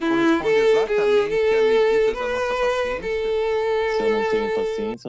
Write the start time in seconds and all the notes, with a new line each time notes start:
0.00 E4
0.43 A4
0.87 G#4
1.29 A4
2.13 B4
3.02 A4